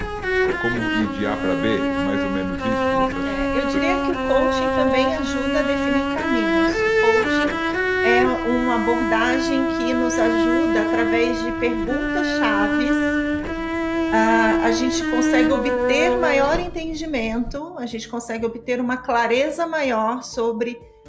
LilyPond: \new Staff \with { instrumentName = "cello" } { \time 4/4 \tempo 4 = 116 gis'8 fis'8 f'8 dis'8 cis'2~ | cis'4 c'4 cis'2 | c'2 cis'2 | e'4 a'4 d'8 e'8 fis'4 |
e'1~ | e'2. d'4~ | d'2 e'2~ | e'4 dis'4 b2 | }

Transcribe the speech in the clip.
como ir de A para B, mais ou menos isso? Você acha? É, eu diria que o coaching também ajuda a definir caminhos. O coaching é uma abordagem que nos ajuda através de perguntas chaves. A, a gente consegue obter maior entendimento, a gente consegue obter uma clareza maior sobre